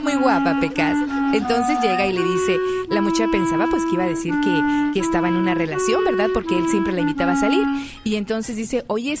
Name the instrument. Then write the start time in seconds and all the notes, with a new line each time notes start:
clarinet
0.00 C#4
0.72 D4
1.06 C#4
1.39 B3
2.13 F#4
2.87 E4
4.25 D4
4.95 E4
5.70 F#4
6.43 E4
6.94 D4
7.13 C#4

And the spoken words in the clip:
muy guapa, Pecas. Entonces llega y le dice, la muchacha pensaba pues que iba a decir que, que estaba en una relación, ¿verdad? Porque él siempre la invitaba a salir. Y entonces dice, oye,